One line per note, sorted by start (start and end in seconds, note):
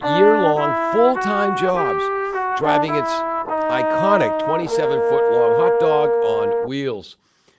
0.02 0.56 D4
0.56 1.15 E4
1.15 1.73 F#4
1.76 2.33 G4
2.33 2.62 F#4
2.63 2.87 D4
2.87 3.45 E4
3.49 4.65 D#4
4.66 6.68 A#3